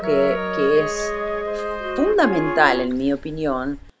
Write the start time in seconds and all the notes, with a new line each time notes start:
0.00 F#3 A#4 C#5 E5
0.35 D#5
0.72 G#3 G#4
1.45 C5
1.79 F#4
2.13 C#3 F4 G#4 C#5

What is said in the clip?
Que, que es fundamental, en mi opinión,